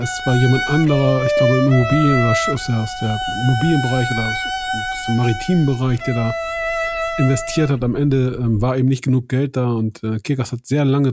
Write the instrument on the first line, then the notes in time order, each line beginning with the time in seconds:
violin
0.00 F#5
0.87 D5
1.70 E5
2.55 F#5
5.99 E5